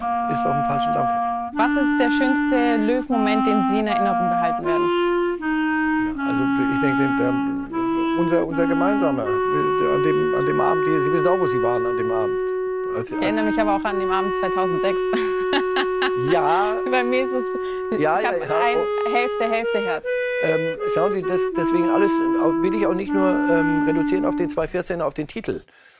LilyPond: \new Staff \with { instrumentName = "clarinet" } { \time 4/4 \tempo 4 = 78 ais2 d'2 | c'4 ais4 f'4 dis'4 | cis'2 e'4 cis'4 | fis'1~ |
fis'4 dis'4 fis'2~ | fis'1 | gis'4. ais'8 b'4 gis'8 fis'8 | e'2 d'2 | }